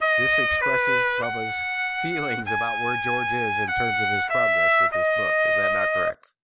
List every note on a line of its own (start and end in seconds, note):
0.00 0.61 D#5
0.61 1.22 B4
1.22 2.45 F#5
2.45 3.67 G#5
3.67 4.29 F#5
4.29 4.90 E5
4.91 6.14 D#5